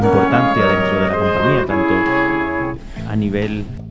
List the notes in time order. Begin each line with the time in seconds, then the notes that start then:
0.00 A#3 C#4 C#5 F#5
0.28 G#3 F5
0.54 F#3 A#4 D#5
1.11 G#3 G#4 C5
1.39 F#4
1.65 C#3 E4 G#4 C#5